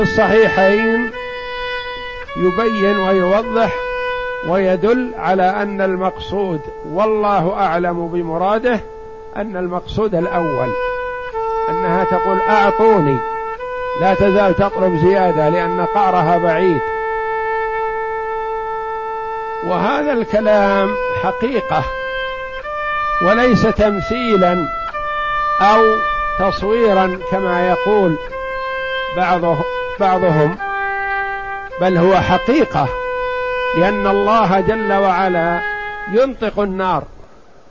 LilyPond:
\new Staff \with { instrumentName = "oboe" } { \time 4/4 \tempo 4 = 53 a'4 b'4 cis''4 b'4 | a'1~ | a'4 b'4 a'2 | b'4 a'2.~ |
a'2 b'4 c''4 | d''4 e''4 d''4. c''8 | b'4 c''4 b'8 a'8 g'4 | c''4 b'4. a'8 gis'4 | }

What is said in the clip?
الصحيحين يبين ويوضح ويدل على أن المقصود والله أعلم بمراده أن المقصود الأول. أنها تقول أعطوني لا تزال تطلب زيادة لأن قعرها بعيد. وهذا الكلام حقيقة وليس تمثيلا أو تصويرا كما يقول بعضه بعضهم بل هو حقيقة. لأن الله جل وعلا ينطق النار